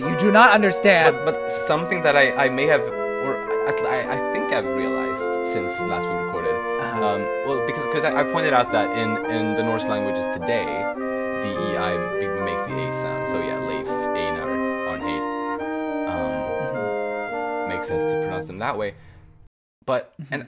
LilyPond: <<
  \new Staff \with { instrumentName = "trumpet" } { \time 4/4 \tempo 4 = 104 d''4 fis''2 dis''4~ | dis''4 e''4 c''4 d''4 | e''4 f''2 d''4 | c''4 d''4 dis''4 f''4 |
g''4 gis''4 g''8 f''8 dis''4 | d''2 c''2 | d''4 dis''4 ais''4 g''4~ | g''4 f''2 g''4 | }
  \new Staff \with { instrumentName = "horn" } { \time 4/4 b'4 cis''8 b'8 cis''4 b'4~ | b'2 a'4 g'4~ | g'4 f'4 a'4 ais'4 | c''4 ais'4 c''4 ais'4~ |
ais'4 c''4 d''4 c''4~ | c''4 b'4 g'2~ | g'2 ais'2 | c''2 ais'2 | }
  \new Staff \with { instrumentName = "trombone" } { \time 4/4 fis'1~ | fis'4 e'2 d'4 | c'2 f'2~ | f'2 g'4 f'4 |
dis'2 d'4 g'4 | gis'4 g'8 f'8 dis'2 | d'4 c'4 f'4 dis'4~ | dis'2 d'4 ais4 | }
  \new Staff \with { instrumentName = "tuba" } { \time 4/4 b4 ais2 b4~ | b8 a8 gis4 a4 b4 | c'4 a4 f4 ais4 | a4 ais4 c'4 d'4 |
dis'4 c'4 b4 c'4 | f4 g4 c4 c'4 | b4 c'4 d'4 dis'8 d'8 | c'8 ais8 gis4 ais4 dis4 | }
>>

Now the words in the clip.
You do not understand. But, but something that I, I may have or I, I, I think I've realized since last we recorded. Uh-huh. Um, well, because because I, I pointed out that in in the Norse languages today, the ei b- makes the a sound. So yeah, Leif, Einar, Arnheid. Um, hmm makes sense to pronounce them that way. But and Mhm.